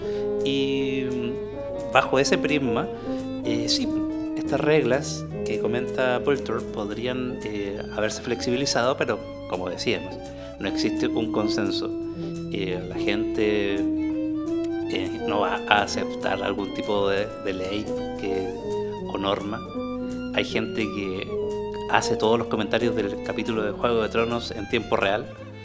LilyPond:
\new Staff \with { instrumentName = "tuba" } { \time 4/4 \tempo 4 = 79 gis2 cis'4 c'8 ais8 | c'8 d'8 dis'4 dis4 gis4~ | gis2. cis'4~ | cis'2 dis'4 e'4 |
e4 e'4 dis'4 e'4 | ais4 b4 cis'4. b8 | ais8 gis8 fis4 b4 fis4 | gis4 ais4 b4 fis4 | }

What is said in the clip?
Y bajo ese prisma, eh, sí, estas reglas que comenta Vulture podrían eh, haberse flexibilizado, pero como decíamos, no existe un consenso. Eh, la gente eh, no va a aceptar algún tipo de, ley o norma. Hay gente que hace todos los comentarios del capítulo de Juego de Tronos en tiempo real